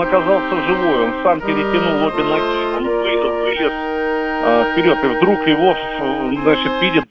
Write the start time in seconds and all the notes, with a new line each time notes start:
0.00 C4 D#4 G4 C5
1.39 G3 G4 A#4 D#5
2.07 A3 F4 C5
2.83 A#3 A#4 D5
3.53 D#3 D#4 G5
5.61 D#4
6.34 C4 C5 G#5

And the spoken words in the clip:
оказался живой, он сам перетянул обе ноги. Он вы, вылез а, вперед. И вдруг его, значит, видит